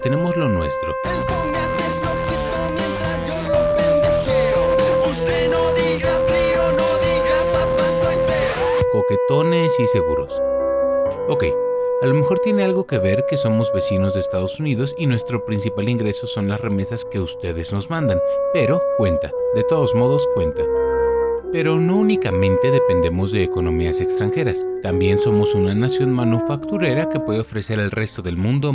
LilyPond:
\new Staff \with { instrumentName = "horn" } { \time 4/4 \tempo 4 = 70 c''1 | d''4 c''4 b'4 c''4~ | c''2 b'2 | cis''4 b'2 cis''4~ |
cis''4 b'2.~ | b'4 cis''4. b'4. | ais'4 fis'4 b'4 fis'4~ | fis'4 gis'4 fis'8 e'8 dis'4 | }